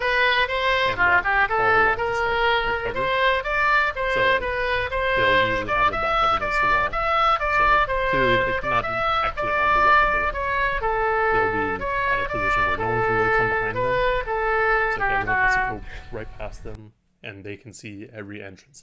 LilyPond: \new Staff \with { instrumentName = "oboe" } { \time 4/4 \tempo 4 = 122 b'4 c''4 f'8 g'8 a'4 | ais'2 c''4 d''4 | c''4 b'4 c''4. d''8 | e''4 d''4 e''4 d''4 |
c''4. d''8 e''4 d''4~ | d''4 cis''4 a'2 | cis''4 d''4 a'2 | b'4 a'4. g'8 fis'4 | }